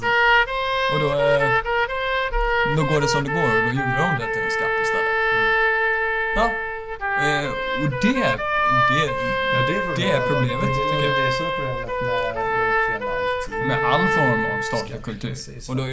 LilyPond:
\new Staff \with { instrumentName = "oboe" } { \time 4/4 \tempo 4 = 129 ais'4 c''4. ais'8 a'8 ais'8 | c''4 ais'4 c''8 ais'8 a'4 | g'4 a'2.~ | a'2. g'4 |
c''4 b'8 c''8 d''4. c''8~ | c''4. b'4 c''4.~ | c''4. b'4 a'4. | b'4 a'2. | }